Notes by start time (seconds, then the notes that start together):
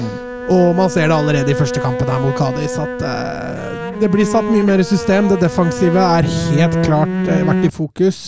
0.00 B3
3.57 A#3
3.93 G#3
4.70 A#3
5.44 B3
6.20 E3
6.94 F#3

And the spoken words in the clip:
Og man ser det allerede i første kampen her mot Cádiz, at uh, det blir satt mye mer i system. Det defensive er helt klart uh, vært i fokus.